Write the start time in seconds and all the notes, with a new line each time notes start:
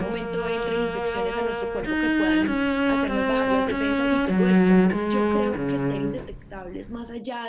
0.00 A#3
1.85 D#4
2.46 C#4
3.08 C4
3.70 C#4
4.28 F#3
4.92 G#3
5.55 C#3